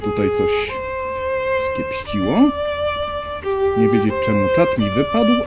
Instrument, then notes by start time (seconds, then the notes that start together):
violin
0.00 G#4
0.68 C5
2.05 D5
3.43 G4
4.09 C5
4.79 D5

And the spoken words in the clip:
tutaj coś skiepściło. Nie wiedzieć czemu czat mi wypadł,